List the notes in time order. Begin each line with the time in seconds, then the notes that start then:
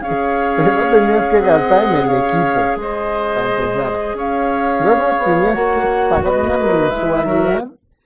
0.00 C#4 G#4 C#5 F5
1.38 C4 D#5 F#5
2.07 C#4 C#5 F5
2.76 G#3 C5 D#5
4.13 C#4 C#5 F5
5.17 B3
5.53 A#3 F#4 F#5
6.22 B3 B4 D#5
6.60 A#3
6.90 G#3 E4 E5
7.24 F#3 F#4 A#4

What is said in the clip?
pero no tenías que gastar en el equipo, para empezar. Luego tenías que pagar una mensualidad